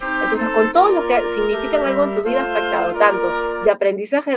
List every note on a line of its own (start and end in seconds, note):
0.00 0.72 C4
0.00 0.76 D#4
0.00 0.37 G4
0.00 0.73 C5
0.37 0.74 A4
0.72 1.46 A#3
0.72 1.50 F4
0.72 2.23 A#4
0.72 1.47 D5
1.50 1.83 A3
1.50 2.23 G4
1.50 2.24 E5
1.83 2.21 G3
2.23 2.96 A3
2.23 3.69 F4
2.23 2.93 C5
2.23 2.94 F5
2.93 3.69 A#3
2.93 3.67 A#4
2.93 3.68 D5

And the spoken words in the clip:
Entonces, con todos los que significan algo en tu vida has pactado, tanto de aprendizaje